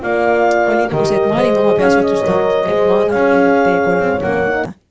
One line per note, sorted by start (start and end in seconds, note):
0.00 0.91 A#3
0.00 0.88 F4
0.00 0.91 D5
0.00 0.90 F5
0.89 1.35 D#3
0.89 1.33 G4
0.89 1.35 A#4
0.89 1.80 D#5
1.35 1.77 G#3
1.35 2.23 G#4
1.35 1.79 C5
1.77 2.22 C#4
1.77 2.66 C#5
1.77 2.02 F5
2.02 3.10 D#5
2.23 2.68 F#3
2.23 2.65 A#4
2.65 3.12 G#3
2.65 4.19 G#4
2.65 3.10 C5
3.10 3.98 C#4
3.10 4.64 C#5
3.10 4.20 F5
3.98 4.20 C4
4.20 4.65 A#3
4.20 4.42 C#4
4.20 4.65 F#5
4.45 4.65 D#4